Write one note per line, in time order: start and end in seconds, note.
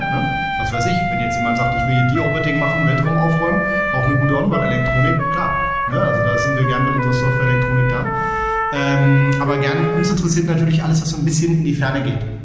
0.00 0.71 G5
0.72 2.14 F5
2.14 3.04 E5
3.04 4.47 D5
4.52 5.19 E5
5.19 5.90 C#5
5.91 6.62 D5
6.62 6.98 C#5
6.98 8.04 B4
8.04 8.75 A4
8.75 9.46 B4
9.47 10.18 G#4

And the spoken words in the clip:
Ne? Was weiß ich, wenn jetzt jemand sagt, ich will hier De-Orbiting machen, Weltraum aufräumen, brauche eine gute Onboard-Elektronik, klar. Ne? Also da sind wir gerne mit unserer Software-Elektronik da. Ähm, aber gern, uns interessiert natürlich alles, was so ein bisschen in die Ferne geht.